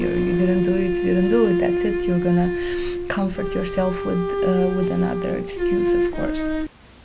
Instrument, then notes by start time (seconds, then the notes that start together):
viola
0.00 F4
3.34 G4
5.57 F4
6.13 D#4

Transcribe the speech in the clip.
You you didn't do it you didn't do it. That's it. You're gonna comfort yourself with uh, with another excuse of course.